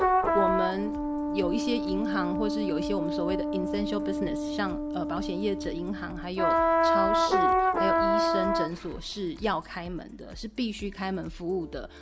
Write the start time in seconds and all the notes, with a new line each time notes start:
0.00 F#4
0.25 E4
0.71 D4
6.37 E4
7.30 F#4
7.75 E4